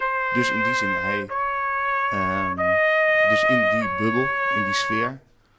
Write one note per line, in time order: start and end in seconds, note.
0.00 1.27 C5
1.29 2.57 C#5
2.57 3.81 D#5
3.81 5.09 C#5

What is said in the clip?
Dus in die zin, hij... ehm, dus in die bubbel, in die sfeer...